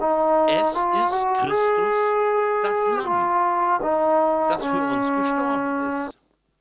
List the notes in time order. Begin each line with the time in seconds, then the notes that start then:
0.00 D#4
0.74 F4
1.11 F#4
1.49 G#4
3.03 F4
3.82 D#4
4.59 C#4